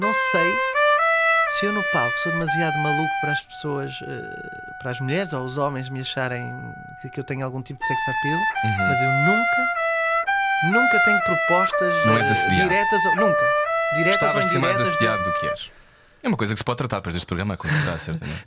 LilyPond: \new Staff \with { instrumentName = "trumpet" } { \time 4/4 \tempo 4 = 123 c''4. d''8 e''4 d''4~ | d''4 g''2 fis''4~ | fis''1~ | fis''1 |
a''4. g''8 f''2 | e''4 g''4 f''4 e''4 | d''4 g''4 a''4 d''4 | e''2 d''2 | }